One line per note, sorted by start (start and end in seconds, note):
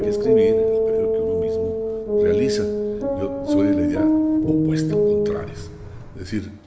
0.00 0.23 G#3
0.23 2.06 A3
2.06 3.00 G#3
3.01 3.46 C#4
3.46 3.93 D4
3.95 4.41 D#4
4.44 4.89 D#3
4.89 5.36 G#3